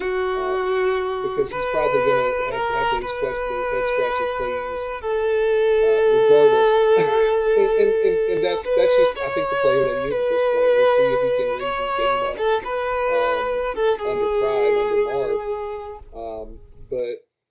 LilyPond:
\new Staff \with { instrumentName = "violin" } { \time 4/4 \tempo 4 = 120 fis'2. b'4~ | b'4 ais'4 b'2~ | b'2 a'2~ | a'1~ |
a'4~ a'16 b'4 cis''4.~ cis''16~ | cis''16 b'2. cis''8.~ | cis''8. a'8 b'2~ b'16 a'8 | gis'1 | }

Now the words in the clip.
uh, because he's probably going to have have those question, those head scratcher plays, uh, regardless. and, and, and and that's that's just I think the player that he is at this point. We'll see if he can raise his game up um, under Pry, under Marve. Um, but